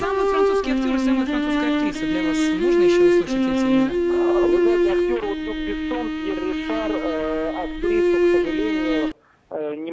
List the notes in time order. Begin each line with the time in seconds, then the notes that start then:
0.00 G4
0.63 C4
1.26 D4
1.94 D#4
2.59 F4
3.26 C4
3.89 F4
5.21 D#4
7.82 F4
8.45 D#4